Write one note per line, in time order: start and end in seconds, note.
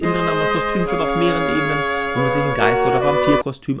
0.00 0.84 G#3
0.00 2.56 G#4
0.00 0.88 C5
0.00 0.86 D#5
0.84 2.13 C#3
0.84 3.01 C#5
0.84 2.57 F5
2.14 2.57 B3
2.56 3.01 A#3
2.56 3.42 F#4
2.56 2.99 F#5
2.99 3.42 B3
2.99 3.42 B4
2.99 3.42 D5